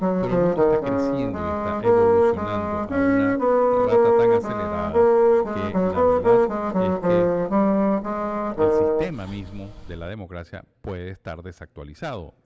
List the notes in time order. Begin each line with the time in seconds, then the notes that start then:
0.00 F#3
0.30 F3
0.55 D#3
0.80 C#3
1.32 G#3
1.82 A#3
2.35 G#3
2.89 C#4
3.38 B3
3.88 A#3
4.42 G#3
4.92 A#3
5.44 G#3
5.73 F#3
5.93 B3
6.23 A#3
6.47 G#3
6.73 F#3
7.01 F3
7.49 G3
8.03 G#3
8.56 D#3